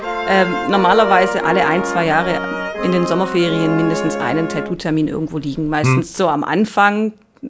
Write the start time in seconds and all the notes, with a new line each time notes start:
0.00 A3 F4 C5 F5
0.69 A#3 A#4 D5
1.37 C#4 F4 A#4
1.73 G#3
2.03 F#3 A#4 D#5
2.73 G#3 C4 G#4
3.07 F#4
3.38 C#3 G#3 F4 C#5